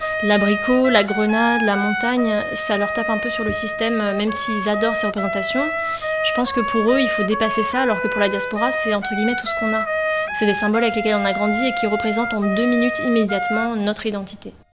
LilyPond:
\new Staff \with { instrumentName = "trumpet" } { \time 4/4 \tempo 4 = 140 dis''2 e''8 fis''8 gis''4 | fis''4 dis''2.~ | dis''2 cis''4 dis''4 | e''2 dis''4 cis''4 |
dis''4 cis''4 b'2 | dis''4 fis''4 e''4 dis''4 | gis''4 f''2.~ | f''4 dis''2 f''4 | }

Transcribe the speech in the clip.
L'abricot, la grenade, la montagne, ça leur tape un peu sur le système, euh, même s'ils adorent ces représentations. Je pense que pour eux, il faut dépasser ça, alors que pour la diaspora, c'est entre guillemets tout ce qu'on a. C'est des symboles avec lesquels on a grandi et qui représentent en deux minutes immédiatement notre identité.